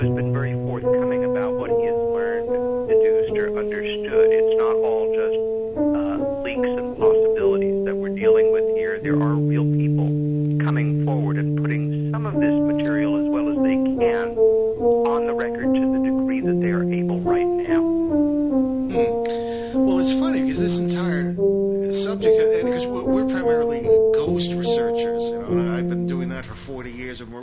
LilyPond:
\new Staff \with { instrumentName = "tuba" } { \time 4/4 \tempo 4 = 73 b,4 b4 ais4 b8 a8 | gis4 a2 d'8 cis'8 | b8 a8 g4 a4 d4~ | d2. d'4~ |
d'8 c'8 ais8 a8 ais4 c'4 | f4 f'8 e'8 d'8 c'8 ais4 | c'4 f4 g4 a8 b8 | c'8 ais8 a8 f8 ais4 f4 | }